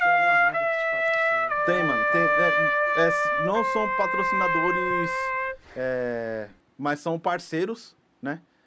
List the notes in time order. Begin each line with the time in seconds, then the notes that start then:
0.00 F5
0.53 E5
1.49 D5
3.55 C5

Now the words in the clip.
Tem alguma marca que te patrocina? Tem, mano. Tem, é, é, não são patrocinadores, é, mas são parceiros, né?